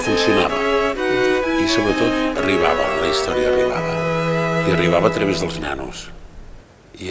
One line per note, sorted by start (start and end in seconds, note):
0.00 0.50 C4
0.00 0.46 A4
0.00 0.48 D#5
0.00 0.47 G#5
0.46 0.96 C#4
0.46 0.93 G#4
0.46 0.95 C#5
0.46 0.95 E5
0.95 1.42 D#4
0.95 1.42 F#4
0.95 1.65 B4
0.95 1.42 F#5
1.42 1.89 E4
1.42 1.88 E4
1.42 2.35 G#5
1.67 1.85 C#5
1.85 2.36 C4
1.85 2.33 D#4
1.85 2.31 D#5
2.33 2.60 C#4
2.33 2.80 G#4
2.33 3.28 C#5
2.33 3.29 E5
2.61 2.82 B3
2.82 3.26 A#3
2.82 3.30 G4
3.26 3.72 B3
3.26 3.74 F#4
3.26 5.60 B4
3.26 3.75 D#5
3.74 5.60 E3
3.74 5.60 G#4
3.74 5.61 E5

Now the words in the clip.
funcionava. I sobretot arribava, la història arribava. I arribava a través dels nanos i